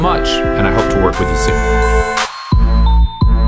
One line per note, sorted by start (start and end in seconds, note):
0.00 1.13 C4
0.00 1.13 E4
0.00 1.14 G4
0.00 1.13 E5
1.13 2.25 A3
1.13 2.25 A4
1.13 2.25 C5
1.13 2.25 F#5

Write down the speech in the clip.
much, and I hope to work with you soon.